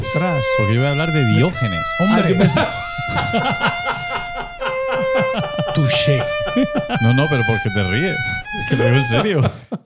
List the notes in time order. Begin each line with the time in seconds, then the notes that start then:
0.02 C5
0.75 F5
1.54 E5
2.32 F5
4.59 C5
5.37 D5
6.93 G5
7.66 F#5
8.44 G#5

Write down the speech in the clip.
Ostras. Porque yo voy a hablar de Diógenes. Hombre, Ah, touché. No, no, pero porque te ríes. Que lo digo en serio.